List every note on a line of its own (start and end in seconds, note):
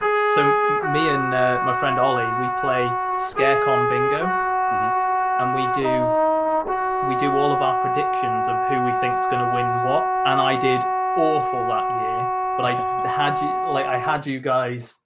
0.01 0.82 G#4
0.82 3.32 F#4
3.36 4.19 G#4
4.19 5.82 F#4
5.82 6.65 D#4
6.67 14.17 F#4